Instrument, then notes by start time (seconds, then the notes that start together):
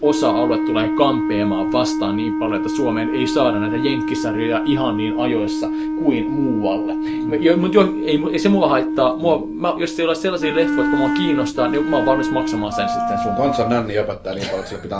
clarinet
0.00 D#4
10.38 D4
11.53 D#4
12.68 A#3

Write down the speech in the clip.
osa-alue tulee kampeamaan vastaan niin paljon, että Suomeen ei saada näitä jenkkisarjoja ihan niin ajoissa kuin muualle. Mm. Jo, mutta jo, ei, ei, se mua haittaa. Mua, mä, jos ei ole sellaisia leffoja, jotka mua kiinnostaa, niin mä oon valmis maksamaan sen sitten sun. Tontsan nänni opettaa niin paljon, että sille pitää